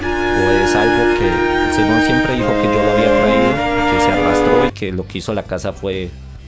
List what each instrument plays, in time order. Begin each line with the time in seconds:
0.00 cello D4, viola F4, violin A#4 G#5
1.18 cello D#4, violin G5
1.78 viola D#4
2.37 cello G#3, violin C5 F5
2.96 viola D4
3.25 viola C4
3.55 cello A#3, viola D4, violin A#4
4.13 cello B3, violin G#4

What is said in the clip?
o es algo que Simón siempre dijo que yo lo había traído y que se arrastró y que lo que hizo la casa fue